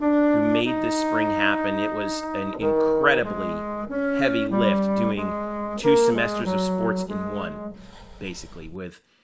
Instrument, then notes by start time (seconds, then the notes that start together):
bassoon
0.00 D4
0.64 D#4
2.59 D#3
3.23 G#3
3.88 C#4
4.50 G3
5.16 G#3
5.82 A#3
6.13 G#3
6.44 F#3
7.08 G#3